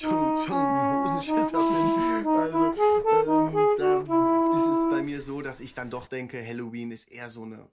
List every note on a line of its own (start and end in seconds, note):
0.00 0.46 D#4
0.46 1.23 C#4
1.25 1.50 D#4
1.50 2.21 E4
2.21 2.47 D#4
2.49 2.74 E4
2.76 3.01 G#4
3.03 3.24 A4
3.24 3.49 D#4
3.52 3.77 G#4
3.77 4.02 F#4
4.05 5.07 E4